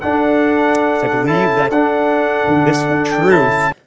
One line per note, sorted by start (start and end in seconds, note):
0.00 1.27 D4
0.00 1.30 D4
0.00 3.72 A4
0.00 1.27 F#5
1.27 1.69 C#4
1.27 1.69 E4
1.27 1.69 A5
1.69 2.43 D4
1.69 3.29 D4
1.69 3.09 F#5
2.47 2.88 D3
2.88 3.30 D4
3.09 3.30 G5
3.29 3.72 C#4
3.29 3.71 E4
3.29 3.72 A5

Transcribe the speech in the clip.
Because I believe that this truth